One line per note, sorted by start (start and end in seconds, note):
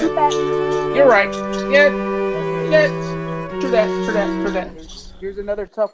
0.00 1.16 D3
0.00 1.17 F#4
0.00 1.15 A4
0.00 2.35 D5
1.16 2.31 G3
1.16 3.47 G4
1.16 3.49 B4
2.34 3.49 E3
2.34 4.68 C#5
3.50 4.65 F#3
3.50 4.07 F#4
3.50 4.65 A#4
4.07 4.65 E4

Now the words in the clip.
True that. you're right. Yeah, Okay. yeah. True that. True that. True that. Here's, here's another tough